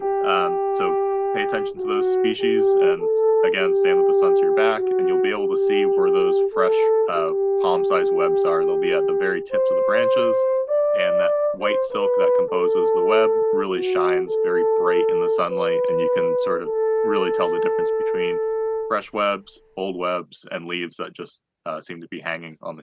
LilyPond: \new Staff \with { instrumentName = "horn" } { \time 4/4 \tempo 4 = 101 g'2. fis'4 | g'4 a'4 g'2 | fis'4 g'2 a'4 | g'1 |
c''2 d''4. c''8 | b'4 a'2 fis'4 | a'2 b'2 | a'1 | }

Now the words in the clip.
Um, so pay attention to those species, and again, stand with the sun to your back, and you'll be able to see where those fresh uh, palm-sized webs are. They'll be at the very tips of the branches, and that white silk that composes the web really shines very bright in the sunlight, and you can sort of really tell the difference between fresh webs, old webs, and leaves that just uh, seem to be hanging on the